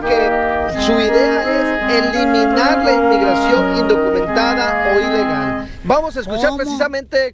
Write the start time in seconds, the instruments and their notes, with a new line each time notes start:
0.00 bassoon D#3, clarinet A#3, oboe G4, flute D#5
0.71 bassoon G#3, clarinet C4, oboe G#4
1.06 bassoon A#3, clarinet C#4
1.42 bassoon C4, clarinet D#4
1.78 bassoon G#3, clarinet C4
2.12 bassoon C#4, clarinet C#4, flute F5
2.51 bassoon C4
2.83 bassoon A#3, oboe A#4
3.22 bassoon G#3
3.54 bassoon F#3, flute D#5
3.91 bassoon D#3
4.26 bassoon G#3, clarinet C4, oboe G#4
4.61 clarinet A#3
4.97 clarinet C4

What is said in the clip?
que su idea es eliminar la inmigración indocumentada o ilegal. Vamos a escuchar ¿Cómo? precisamente